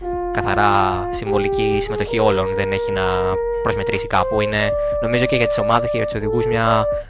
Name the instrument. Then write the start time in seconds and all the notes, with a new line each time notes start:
horn
0.01 F4
1.24 G4
1.85 G#4
2.07 A#4
4.14 C5
4.58 D5
6.20 A4
6.63 D5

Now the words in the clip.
καθαρά συμβολική η συμμετοχή όλων, δεν έχει να προσμετρήσει κάπου. Είναι νομίζω και για τις ομάδες και για τους οδηγούς μια